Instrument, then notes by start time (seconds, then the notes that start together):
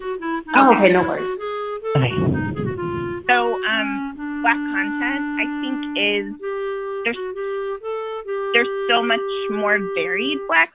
clarinet
0.00 F#4
0.19 E4
0.45 D#4
0.92 E4
1.14 F#4
1.37 G#4
1.81 A4
2.07 F#4
2.30 D#4
2.53 G#4
2.64 F#4
2.76 F4
3.23 F#4
3.68 C#4
4.15 D4
6.39 G4
7.12 F#4
7.33 G4
7.80 A4
8.24 G4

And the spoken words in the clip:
Oh, okay, no worries. Okay. So, um, black content, I think, is there's there's so much more varied black